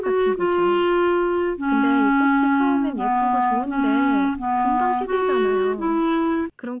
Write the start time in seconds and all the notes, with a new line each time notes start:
0.00 F#4
0.36 F4
1.57 C#4
2.95 B3
3.67 C#4
4.38 B3
5.05 F#4
5.77 E4